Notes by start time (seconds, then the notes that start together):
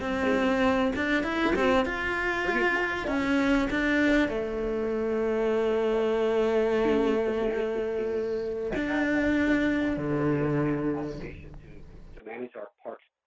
0.00 C4
0.95 D4
1.23 E4
1.55 C4
1.85 F4
3.07 C#4
3.70 D4
4.28 A3
8.74 D4
9.97 D3